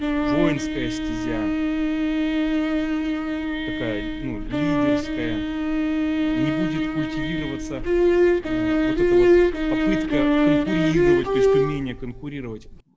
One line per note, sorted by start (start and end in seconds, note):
0.00 0.55 D4
0.55 4.48 D#4
4.51 5.03 D4
5.03 7.83 D#4
7.84 8.40 F4
8.44 8.96 D#4
8.96 9.52 F4
9.53 10.09 D#4
10.09 10.65 D4
10.66 10.94 D#4
10.94 11.22 F4
11.24 11.80 G4